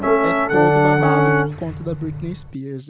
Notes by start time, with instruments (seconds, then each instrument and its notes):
0.00 tuba A3, trombone C#4, horn A4, trumpet E5
0.48 tuba D3, trombone D4, trumpet F#5
0.98 trombone C#4